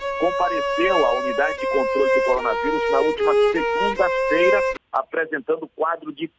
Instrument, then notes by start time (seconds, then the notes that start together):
violin
0.00 C#5
1.57 C5
2.38 A#4
3.17 G#4
3.55 A#4
3.96 C5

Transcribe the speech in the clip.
compareceu à unidade de controle do coronavírus na última segunda-feira, apresentando quadro de